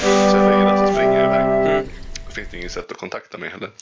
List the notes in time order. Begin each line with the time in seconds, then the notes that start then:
0.00 G3 B3 G4 D5
0.92 C3 G3 E5